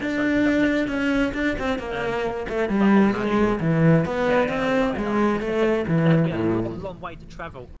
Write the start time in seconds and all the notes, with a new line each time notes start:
0.00 D4
0.87 C#4
1.34 D4
1.58 C4
1.78 A#3
2.49 A3
2.69 G3
3.14 G#3
3.60 E3
4.05 B3
4.48 C4
4.97 G#3
5.40 A3
5.87 E3
6.30 A2